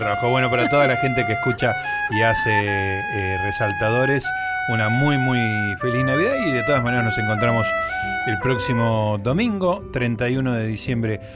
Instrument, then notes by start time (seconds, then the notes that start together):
trumpet
0.00 F5
1.59 F#5
1.83 G#5
2.11 A5
2.65 G#5
4.22 F#5
5.79 D5
6.31 E5
6.85 F#5
7.37 E5
7.89 F#5
8.41 B4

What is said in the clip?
rojo. Bueno, para toda la gente que escucha y hace eh, resaltadores, una muy, muy feliz Navidad y de todas maneras nos encontramos el próximo domingo, 31 de diciembre,